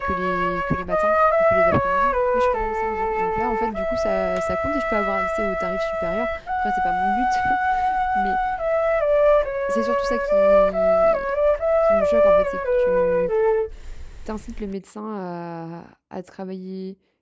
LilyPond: \new Staff \with { instrumentName = "flute" } { \time 4/4 \tempo 4 = 140 cis''2 dis''4 e''4 | cis''4 b'4 a'2~ | a'8. e''2.~ e''16~ | e''2. fis''4~ |
fis''1 | e''4 d''4 cis''2 | d''4 e''4 cis''8 d''8 e''4 | d''4 cis''8 b'4. a'4 | }